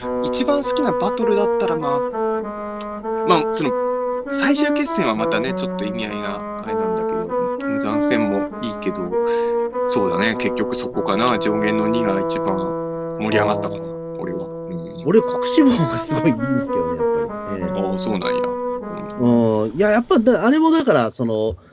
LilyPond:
\new Staff \with { instrumentName = "bassoon" } { \time 4/4 \tempo 4 = 99 b,4 b4 ais4 b8 a8 | gis4 a4 b4 cis'8 d'8 | e'8 e8 fis4 gis4 a4 | b8 cis'8 d'4 gis4 ais4 |
b4 b,4 e2~ | e1~ | e4 b4 e'8 dis'8 cis'8 b8 | ais8 gis8 fis4 b4 gis4 | }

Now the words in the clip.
一番好きなバトルだったら、まあ、まあ、その、最終決戦はまたね、ちょっと意味合いがあれなんだけど、無残戦もいいけど、そうだね、結局そこかな、上限の2が一番 盛り上がったかあな、俺は。うん。俺、国志望がすごいいいんですけどね、やっぱり。ええああ、そうなんや。うん。うん、いや、やっぱだ、あれもだから、その、